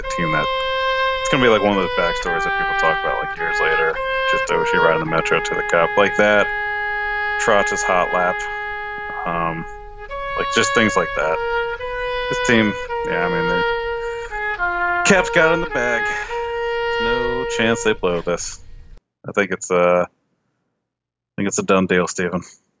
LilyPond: \new Staff \with { instrumentName = "oboe" } { \time 4/4 \tempo 4 = 107 c''2. b'4 | g'2 gis'4 c''4 | ais'4 gis'2.~ | gis'1~ |
gis'2 cis''2 | ais'4 b'2 ais'4~ | ais'4. gis'8 f'4 ais'4 | gis'4 ais'2. | }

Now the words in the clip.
a team that it's gonna be like one of those backstories that people talk about like years later. Just Oshie riding the metro to the cup like that. Trotch's hot lap, um, like just things like that. This team, yeah, I mean, they Caps got in the bag. There's no chance they blow this. I think it's a, I think it's a done deal, Steven.